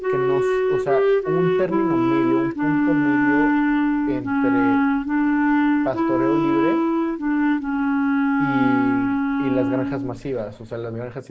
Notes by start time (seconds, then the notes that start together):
0.00 F#4
0.85 G4
1.21 F#4
1.68 E4
2.55 D4
4.22 C#4
5.05 D4
5.93 E4
7.18 D4
7.59 C#4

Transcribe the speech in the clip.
que no, o sea, un término medio, un punto medio entre pastoreo libre y, y las granjas masivas, o sea, las granjas